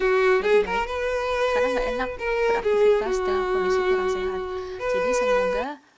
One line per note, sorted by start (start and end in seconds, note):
0.00 0.42 F#4
0.42 0.64 G#4
0.66 0.86 A#4
0.86 2.17 B4
2.19 2.62 A#4
2.63 3.05 G#4
3.05 4.79 F#4
4.79 5.64 B4